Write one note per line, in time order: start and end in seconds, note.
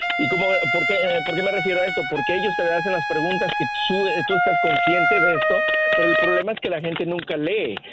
0.00 1.05 F5
1.05 2.12 F#5
2.14 4.29 G#5
4.29 5.34 F5
5.34 6.41 D#5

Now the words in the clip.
¿Y cómo, por, qué, eh, por qué me refiero a eso? Porque ellos te hacen las preguntas que tú, eh, tú estás consciente de esto, pero el problema es que la gente nunca lee.